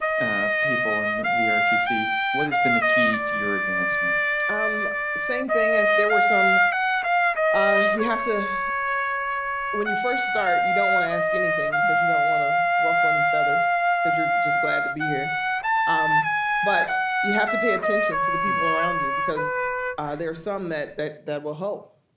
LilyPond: \new Staff \with { instrumentName = "trumpet" } { \time 4/4 \tempo 4 = 96 dis''2 f''4 g''4 | f''8 dis''8 d''2.~ | d''8. dis''4 f''4 fis''8 f''8 dis''16~ | dis''8. cis''2. fis''16~ |
fis''8. f''4 dis''4 f''4~ f''16~ | f''1 | fis''4 a''4 gis''4 fis''4 | e''8 dis''8 cis''2 b'4 | }